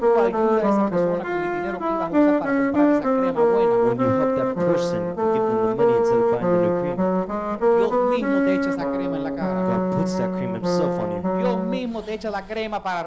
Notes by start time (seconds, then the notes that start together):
0.00 A#3
0.31 A3
0.61 G3
0.90 F3
1.22 F4
1.79 E4
2.11 D4
2.43 C#4
2.73 D4
3.02 C4
3.35 A#3
3.96 C4
4.55 F3
5.15 A3
5.77 A#3
6.40 F3
6.96 F#3
7.27 G#3
7.60 A#3
7.88 B3
8.20 C#4
8.78 C#3
9.40 F#3
10.61 F3
11.22 F#3